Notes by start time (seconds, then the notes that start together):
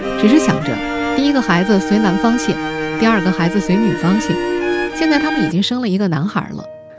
0.00 C4 G4 D#5
0.61 A#3 D4 A#4 F5
1.22 D#4 G5
2.47 D#3
3.06 D#4
3.70 D4 F4 A#5
4.01 D#4
4.28 F4
4.60 G#5
4.90 D#4 G5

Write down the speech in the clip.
只是想着第一个孩子随男方姓，第二个孩子随女方姓。现在他们已经生了一个男孩了，